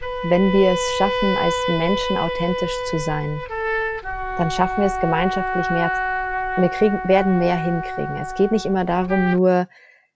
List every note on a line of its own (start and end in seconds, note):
0.01 3.49 B4
3.49 4.02 A4
4.03 9.08 F#4
9.08 9.35 G4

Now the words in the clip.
wenn wir es schaffen, als Menschen authentisch zu sein, dann schaffen wir es gemeinschaftlich mehr, wir kriegen, werden mehr hinkriegen. Es geht nicht immer darum, nur